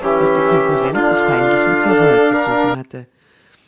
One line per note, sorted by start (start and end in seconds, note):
0.00 0.91 E3
0.00 0.92 C#4
0.00 0.94 G4
0.00 0.93 E5
0.91 1.83 D3
0.91 2.75 D4
0.91 1.87 F4
0.91 2.75 F5
1.83 2.75 D4
1.83 2.32 A4
2.32 2.75 A#4